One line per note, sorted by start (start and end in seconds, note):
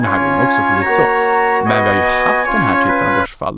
0.00 0.83 C#4
0.00 0.84 F4
0.00 1.65 C#5
0.00 0.81 G#5
0.81 1.65 A#3
0.81 2.46 F#4
0.81 1.62 A#5
1.63 2.46 B3
1.63 2.44 D#5
1.63 3.26 G#5
2.44 3.26 C#4
2.44 3.26 F4
2.44 2.85 C#5
2.87 3.26 B4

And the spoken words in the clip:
den här gången också förvisso. Men vi har ju haft den här typen av börsfall